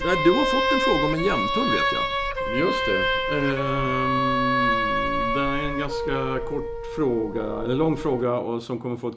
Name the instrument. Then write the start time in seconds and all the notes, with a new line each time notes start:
oboe
0.00 C5
1.17 C#5
2.35 C5
3.55 C#5
5.88 A#4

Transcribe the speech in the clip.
Nej, du har fått en fråga om en jämthund vet jag. Just det. Ehm, det är en ganska kort fråga, eller lång fråga och som kommer få ett